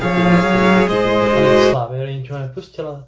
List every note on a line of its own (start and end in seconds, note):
0.00 0.42 F3
0.00 1.32 G#4
0.00 0.89 C#5
0.00 0.87 F5
0.42 0.86 F#3
0.87 1.74 G#3
0.87 1.74 C5
0.87 1.74 D#5
1.33 1.74 F#4